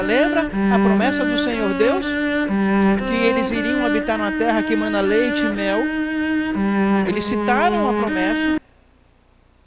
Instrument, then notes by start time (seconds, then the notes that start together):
cello
0.00 D4
0.52 G3
1.00 D4
1.52 C#4
2.01 D4
2.48 G3
2.99 C4
3.54 D4
4.03 D#4
5.04 D4
5.55 D#4
6.54 G3
7.08 G#3
8.07 D#4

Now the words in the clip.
Lembra a promessa do Senhor Deus? Que eles iriam habitar uma terra que mana leite e mel. Eles citaram a promessa.